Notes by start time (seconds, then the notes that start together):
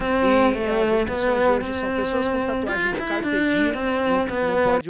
0.00 C4
0.53 A3
1.07 B3
1.61 C4
2.67 F4
2.99 E4
3.23 D4
3.74 C4
4.29 B3